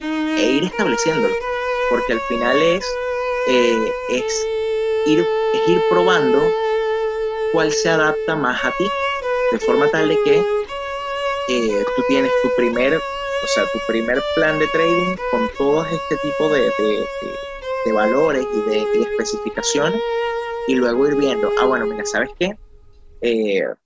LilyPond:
\new Staff \with { instrumentName = "violin" } { \time 4/4 \tempo 4 = 86 dis'4 ais'4 b'4 cis''4 | b'2 a'2~ | a'1~ | a'16 cis''4 b'8 a'8 gis'4 cis''8.~ |
cis''8. b'4. cis''4.~ cis''16~ | cis''16 d''8 cis''4 b'8 cis''4.~ cis''16~ | cis''4~ cis''16 c''4 gis'4.~ gis'16 | ais'2 gis'2 | }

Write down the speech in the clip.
e ir estableciéndolo, porque al final es, eh, es, ir, es ir probando cuál se adapta más a ti, de forma tal de que eh, tú tienes tu primer, o sea, tu primer plan de trading con todo este tipo de, de, de, valores y de, y de, especificaciones y luego ir viendo, ah, bueno, mira, ¿sabes qué? Eh,